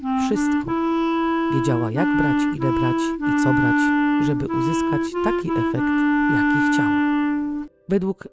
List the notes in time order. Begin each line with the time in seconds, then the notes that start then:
0.00 C4
0.32 D4
0.64 E4
1.92 D4
2.56 E4
3.18 D4
4.45 E4
5.11 F4
5.44 E4
5.74 D4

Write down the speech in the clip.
wszystko. Wiedziała, jak brać, ile brać i co brać, żeby uzyskać taki efekt, jaki chciała. Według